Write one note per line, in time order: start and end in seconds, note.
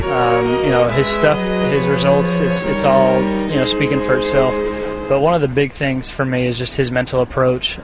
0.00 0.87 A#3
0.00 0.88 F#4
0.00 0.87 A#4
0.00 0.44 C#5
0.44 0.88 D#5
0.87 1.30 G#3
0.87 2.61 G#4
0.87 2.61 B4
0.87 1.32 E5
1.31 1.74 F#3
1.31 1.72 D#5
1.72 2.61 F3
1.72 3.46 C#5
2.61 3.49 G3
2.61 5.22 D#4
2.61 3.49 A#4
3.48 5.24 G#3
3.48 5.23 G#4
3.48 5.22 C5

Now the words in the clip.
Um, you know, his stuff, his results, it's it's all you know speaking for itself. But one of the big things for me is just his mental approach.